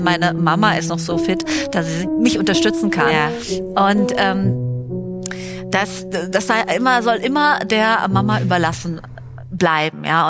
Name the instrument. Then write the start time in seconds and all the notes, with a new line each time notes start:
tuba
0.00 E3
1.11 E4
1.43 D#4
1.55 C#4
2.03 D#4
2.52 E4
2.97 A#3
3.48 F#3
3.94 B3
4.42 B2
4.89 F#3
8.11 B2